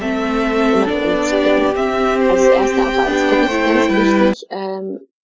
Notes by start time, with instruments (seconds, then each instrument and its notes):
0.00 cello A3, viola C4, violin A4 E5
0.85 cello B3, viola D4, violin D5
1.30 violin G4
1.74 viola C4, cello C4, violin E5
2.20 violin C5
2.61 violin G5
3.04 cello B3, viola D4
3.46 cello A3, viola E4, violin C5
3.89 cello G3, violin B4